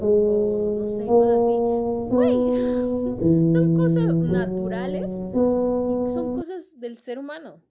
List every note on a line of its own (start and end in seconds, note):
0.00 1.07 G#3
1.07 2.10 A#3
2.10 3.18 B3
3.20 4.28 E3
4.29 5.33 F#3
5.33 6.40 B3